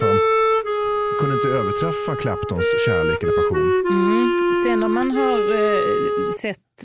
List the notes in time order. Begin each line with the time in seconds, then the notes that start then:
0.00 A4
0.63 G#4
2.56 A#4
3.20 G#4
3.51 F#4
3.82 F4
5.11 G#4